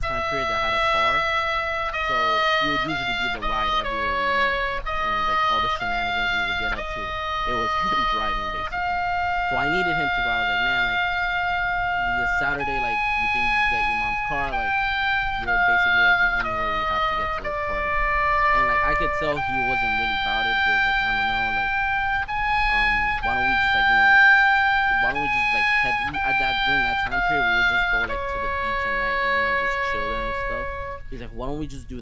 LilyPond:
\new Staff \with { instrumentName = "oboe" } { \time 4/4 \tempo 4 = 62 e''2 dis''4 f''8 dis''8 | cis''4 dis''4 f''4 dis''4~ | dis''4 f''2.~ | f''4 gis''2 g''4 |
f''4 dis''4 d''2 | g''2. gis''4 | g''2 gis''4 g''4 | f''4 cis''2. | }